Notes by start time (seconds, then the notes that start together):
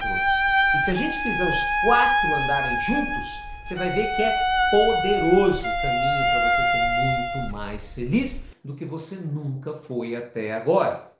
0.00 G5
0.94 G#5
3.75 F#5
5.62 F5